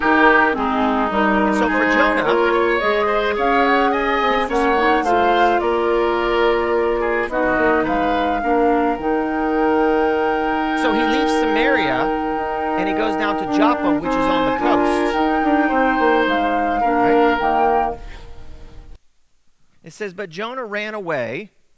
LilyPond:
<<
  \new Staff \with { instrumentName = "flute" } { \time 4/4 \tempo 4 = 107 ais'4 gis'4 ais'4 c''4 | cis''4 dis''4 f''8 fis''8 gis''4 | fis''4 f''4 d''2~ | d''4 dis''4 f''2 |
g''1~ | g''1~ | g''4 gis''2 g''4~ | g''4 f''2 g''4 | }
  \new Staff \with { instrumentName = "oboe" } { \time 4/4 g'4 dis'2 gis'4 | ais'8 cis''4 c''8 cis''4 dis''4 | cis''4 c''4 ais'2~ | ais'8 gis'8 fis'4 b'4 ais'4~ |
ais'1~ | ais'1~ | ais'4 c''4 ais'2 | c''2 ais'2 | }
  \new Staff \with { instrumentName = "clarinet" } { \time 4/4 dis'4 c'4 dis'2 | f'4 gis'2. | cis'8 dis'8 f'2.~ | f'4 dis'2 d'4 |
dis'1~ | dis'1 | d'4 dis'4 f'4 dis'4~ | dis'2 d'4 ais4 | }
  \new Staff \with { instrumentName = "bassoon" } { \time 4/4 dis4 gis4 g4 gis4 | ais4 gis4 cis'4. c'8 | ais4 a4 ais2~ | ais4 b8 ais8 gis4 ais4 |
dis1~ | dis2 dis'2 | d'4 c'4 d'4 dis'8 d'8 | c'8 ais8 gis4 ais4 dis4 | }
>>